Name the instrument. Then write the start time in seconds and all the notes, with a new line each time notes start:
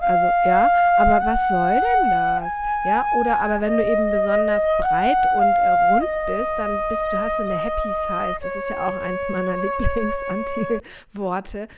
flute
0.00 F5
1.19 F#5
2.41 G#5
3.63 D#5
4.82 F#5
5.39 F5
6.00 D#5
8.41 C#5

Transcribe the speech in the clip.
Also, ja, aber was soll denn das? Ja, oder aber wenn du eben besonders breit und äh, rund bist, dann bist du, hast du eine Happy Size. Das ist ja auch eins meiner Lieblings-Anti-Worte.